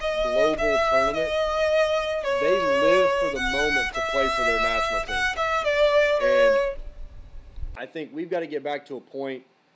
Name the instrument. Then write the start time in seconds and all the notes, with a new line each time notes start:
violin
0.00 D#5
0.58 E5
1.13 D#5
2.23 C#5
3.35 F#5
3.94 E5
5.07 F#5
5.36 E5
5.64 D5
6.19 C#5